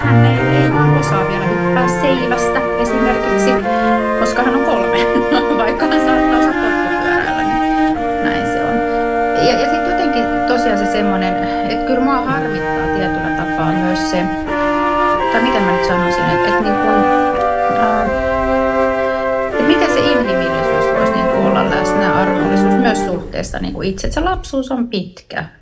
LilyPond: <<
  \new Staff \with { instrumentName = "flute" } { \time 4/4 \tempo 4 = 83 f''4 d''4 c''4 d''4 | dis''4 f''8 dis''8 d''2 | dis''4 gis''4 g''4 f''4~ | f''1~ |
f''4 g''2. | ais''2 a''4 g''4 | f''4 e''2 d''4 | e''2 d''8. c''16 ais'4 | }
  \new Staff \with { instrumentName = "flute" } { \time 4/4 ais'2~ ais'8 a'8 ais'4~ | ais'4 c''4 ais'2 | g'4 f'4 ais'2~ | ais'1~ |
ais'1 | d''4 c''2 d''4~ | d''4 c''2 a'8 b'8 | c''4. ais'8 a'4 g'4 | }
  \new Staff \with { instrumentName = "cello" } { \time 4/4 d'8 dis'8 f'2. | g'4 f'2. | dis'4 f'4 dis'4 d'4~ | d'1~ |
d'4 dis'2. | f'4 g'4 f'4 d'4 | g'2. f'4 | g'4 c'4 d'2 | }
  \new Staff \with { instrumentName = "double bass" } { \time 4/4 ais,8 c8 d8 dis8 f4 ais4 | a8 g8 a4 ais2 | c'4 d'4 dis'4 ais4~ | ais1~ |
ais4 dis2 dis'4 | d'4 e'4 f'4 b4~ | b4 c'2 d'4 | c'8 ais8 a8 g8 fis4 g4 | }
>>